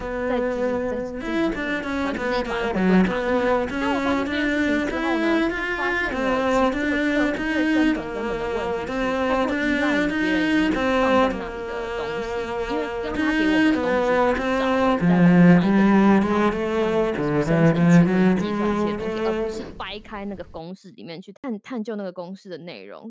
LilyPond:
\new Staff \with { instrumentName = "cello" } { \time 4/4 \tempo 4 = 98 b2 e'8 d'8 cis'8 b8 | ais8 fis8 b4 cis'4 d'4 | e'4 f'4 c'4 d'4 | dis'4 ais4. c'4 d'8~ |
d'8 dis'4 c'4 ais4.~ | ais4. dis'4 b4 c'8~ | c'8 f4 g4 gis8 a4 | d8 e8 f8 fis8 gis4 a4 | }